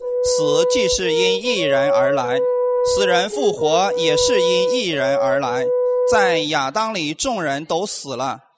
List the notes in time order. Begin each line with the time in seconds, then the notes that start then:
0.00 B4
1.01 A#4
1.43 B4
1.56 C#5
2.21 B4
3.29 G#4
3.57 A#4
3.79 B4
4.89 C#5
5.43 B4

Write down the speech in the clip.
死既是因一人而来，死人复活也是因一人而来。在亚当里，众人都死了，